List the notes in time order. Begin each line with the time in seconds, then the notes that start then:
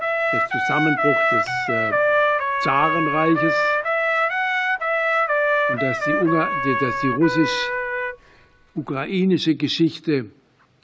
0.00 E5
0.50 F#5
0.96 E5
1.46 F#5
1.68 E5
1.91 D5
2.39 C#5
3.34 D5
3.84 E5
4.29 F#5
4.80 E5
5.28 D5
5.77 E5
6.00 D5
6.26 C#5
7.21 B4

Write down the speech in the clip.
des Zusammenbruchs des äh, Zarenreiches und dass die, die russisch-ukrainische Geschichte